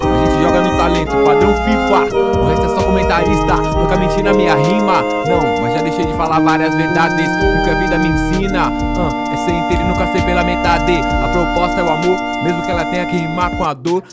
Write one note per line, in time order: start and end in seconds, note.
0.00 1.04 C4
0.00 1.06 D#4
0.00 1.03 G4
0.00 1.04 D#5
1.03 2.09 G#3
1.03 1.30 C#4
1.03 2.09 G#4
1.03 2.10 F5
1.30 1.57 D4
1.62 2.10 C4
2.09 3.14 G3
2.09 3.14 A#3
2.09 3.14 A#4
2.09 4.21 D#5
3.14 4.20 D#3
3.14 5.25 D#4
3.14 3.67 G#4
3.71 4.23 G4
4.20 5.23 G#3
4.20 5.27 C5
4.20 6.32 F5
5.23 6.29 A#3
5.23 6.30 D4
5.23 13.65 A#4
6.29 6.81 D#3
6.29 8.42 D#4
6.29 8.42 G5
6.88 7.38 F3
7.38 7.87 G3
7.87 8.39 D#3
8.39 13.65 A#3
8.39 13.65 D4
8.39 13.65 F5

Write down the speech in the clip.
A gente joga no talento, padrão FIFA. O resto é só comentarista. Nunca menti na minha rima. Não, mas já deixei de falar várias verdades. E o que a vida me ensina ah, é ser inteiro e nunca ser pela metade. A proposta é o amor, mesmo que ela tenha que rimar com a dor.